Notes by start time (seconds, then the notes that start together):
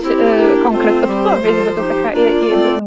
0.00 C4 E4 G4
0.36 A#3 D4
0.69 A3 C4 F4 C5
1.06 G3 G4
1.42 F3 F4 A4
1.75 D#4 G4
2.09 A#3 D4 F4 D5
2.48 A3 C4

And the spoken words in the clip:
y, konkret odpowiedź, bo to taka, no